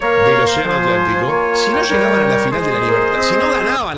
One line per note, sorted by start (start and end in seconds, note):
0.00 0.63 A#3
0.00 0.65 A#4
0.00 0.46 C#5
0.00 0.64 F5
0.46 1.25 C5
0.63 1.25 F3
0.63 1.88 F4
0.63 1.72 G#5
1.25 1.88 A#3
1.25 2.51 C#5
1.72 2.51 G5
1.88 2.50 G3
1.88 2.51 A#4
2.50 2.81 G#3
2.50 3.77 G#4
2.50 3.77 C5
2.50 3.77 D#5
2.86 3.14 A#3
3.14 3.77 C4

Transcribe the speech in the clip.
del Océano Atlántico, si no llegaban a la final de la Libertad, si no ganaban